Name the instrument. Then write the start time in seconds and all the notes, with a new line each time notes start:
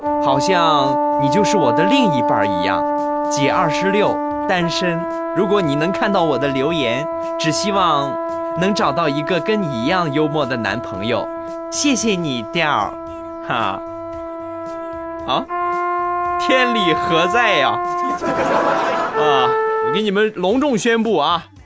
trombone
0.00 D4
4.60 E4
15.48 F4
18.20 E4
19.12 A4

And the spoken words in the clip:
好像你就是我的另一半一样。姐二十六，单身。如果你能看到我的留言，只希望能找到一个跟你一样幽默的男朋友。”谢谢你，调哈啊！天理何在呀？啊！我给你们隆重宣布啊，